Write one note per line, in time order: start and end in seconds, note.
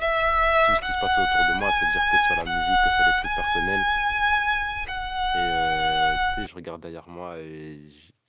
0.00 0.81 E5
0.81 1.60 F#5
1.60 2.41 G#5
2.46 3.24 F#5
3.24 4.86 G#5
4.87 6.46 F#5